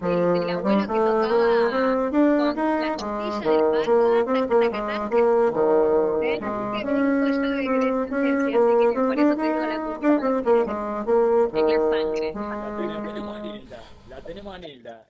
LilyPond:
\new Staff \with { instrumentName = "bassoon" } { \time 4/4 \tempo 4 = 141 f4. g8 a4 ais4 | c'4 d'4 dis'4 gis4 | dis4 ais4 c'8 ais8 gis4 | ais4 dis2 gis4 |
cis'2 c'4 cis'4 | ais4 c'8 d'8 dis'4. d'8 | c'8 ais8 gis4 ais4 dis4~ | dis4 gis2. | }